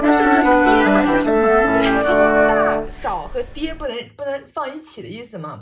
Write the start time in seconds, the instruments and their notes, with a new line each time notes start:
0.00 bassoon D4, clarinet D4, oboe A4, flute F#5
0.23 bassoon C#4
0.43 bassoon B3, oboe B4
0.64 bassoon A3
0.83 bassoon G3, flute E5
1.04 bassoon E3, oboe G4, flute F#5
1.12 flute G5
1.23 bassoon A3, oboe A4, flute E5
1.44 clarinet B3
1.62 bassoon A2, clarinet C#4
1.84 oboe G4
1.93 flute D5
2.03 bassoon D3, clarinet A3, oboe F#4